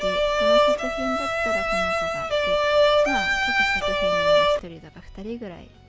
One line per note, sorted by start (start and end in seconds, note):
0.00 0.76 D5
0.78 2.30 E5
2.30 3.05 D5
3.05 3.81 G5
3.81 4.57 D5